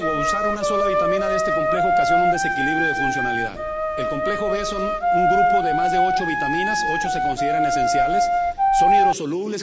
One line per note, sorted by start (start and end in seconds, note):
0.00 0.57 D#5
0.59 1.17 D5
1.17 1.75 D#5
1.75 2.32 F5
2.32 3.50 G5
3.55 5.00 D#5
5.00 5.59 F5
5.59 6.17 F#5
6.17 7.03 G#5
7.03 7.33 F#5
7.36 8.54 F5
8.57 9.13 G5